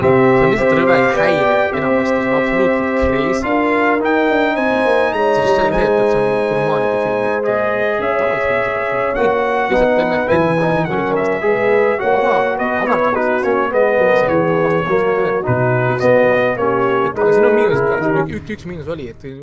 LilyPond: <<
  \new Staff \with { instrumentName = "trumpet" } { \time 4/4 \tempo 4 = 105 e''4. f''8 g''4 e''4~ | e''2 f''4 g''4 | gis''4 ais''4 gis''2~ | gis''4 dis''4 e''2 |
fis''2 gis''4 fis''8 e''8~ | e''4 fis''4 dis''8 cis''8 b'8 cis''8 | dis''4 cis''2 b'4 | dis''4 cis''4 b'4 ais'4 | }
  \new Staff \with { instrumentName = "horn" } { \time 4/4 g'4 c''4 d''4 c''4~ | c''2 ais'2 | c''4 cis''4 c''2~ | c''2 cis''2~ |
cis''4 b'2 ais'4 | b'4 cis''4 b'4 fis'4 | b'8 ais'8 gis'4 fis'2~ | fis'4 g'4 gis'4. g'8 | }
  \new Staff \with { instrumentName = "trombone" } { \time 4/4 c'4 g'2.~ | g'2 f'4 dis'4~ | dis'1~ | dis'4 gis'2. |
fis'4 dis'4 e'8 dis'8 cis'4 | gis'4 fis'4. e'8 dis'8 cis'8 | b2 ais4 dis'4 | b4 cis'4 dis'4 e'8 dis'16 cis'16 | }
  \new Staff \with { instrumentName = "tuba" } { \time 4/4 c4 c'4 b4 c'4~ | c'2 d'4 dis'8 d'8 | c'8 ais8 gis8 g8 gis2~ | gis2 cis'2 |
ais4 b4 e4 fis4 | gis4 ais4 b4. ais8 | gis8 fis8 e4 fis4 b,4 | b4 ais4 gis4 cis8 dis8 | }
>>